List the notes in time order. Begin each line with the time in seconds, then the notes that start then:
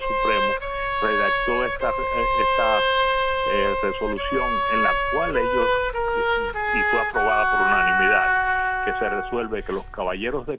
0.00 C5
0.60 C#5
1.79 C5
4.16 C#5
5.33 B4
5.94 A#4
6.54 G#4
7.13 F#4